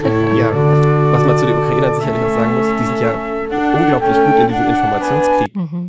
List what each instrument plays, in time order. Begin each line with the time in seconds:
0.00 double bass A2, viola E4, horn A4, flute C#5
0.51 double bass D3, viola F#4, flute D5
1.99 double bass A3, viola C#4, flute E5
3.49 double bass D4, viola D4, flute F#5
4.00 viola A3, double bass C#4, flute G5
4.49 viola D4, double bass D4, flute F#5
4.98 double bass B3, horn B4, flute G#5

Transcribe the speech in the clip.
ja, was man zu den Ukrainern sicherlich auch sagen muss, die sind ja unglaublich gut in diesem Informationskrieg mhm.